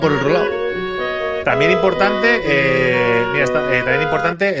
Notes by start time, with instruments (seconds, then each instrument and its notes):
0.00 tuba F#3, clarinet F#4 C#5, oboe A#4
0.24 tuba G#3, oboe B4
0.49 tuba A#3, oboe C#5
0.75 tuba F#3
0.97 tuba B3, clarinet D#5
1.19 tuba A#3
1.45 tuba G#3, clarinet G#4 E5, oboe B4
1.70 tuba A#3
1.91 tuba B3, clarinet F#4 D#5
2.42 tuba E3, clarinet G#4 C#5
2.89 tuba F#3, clarinet F#4, oboe A#4
3.37 tuba B3, oboe B4, clarinet D#5
3.86 tuba A#3, clarinet G#4 F5
4.11 tuba G#3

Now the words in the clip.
por otro lado. También importante, eh, mira, está, eh, también importante